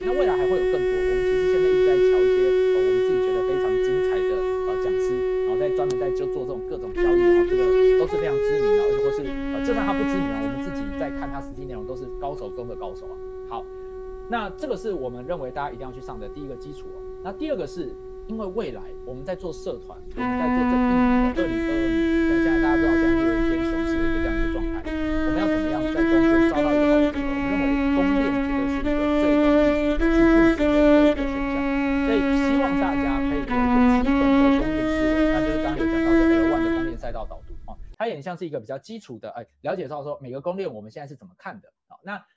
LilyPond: \new Staff \with { instrumentName = "viola" } { \time 4/4 \tempo 4 = 52 fis'1~ | fis'2 f'8 fis'8 gis'4 | cis'2 fis'2~ | fis'1~ |
fis'4. b4 e'4.~ | e'4. dis'4 e'8 d'8 cis'8~ | cis'4 d'4 e'8 d'8 cis'4~ | cis'4 b8 cis'8 dis'4 e'4 | }